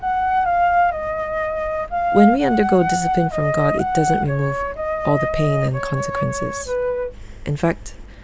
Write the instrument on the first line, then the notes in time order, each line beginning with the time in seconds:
flute
0.00 F#5
0.45 F5
0.91 D#5
1.89 F5
2.37 F#5
3.31 D#5
3.78 F#5
4.27 C#5
4.75 D#5
5.72 C#5
6.65 B4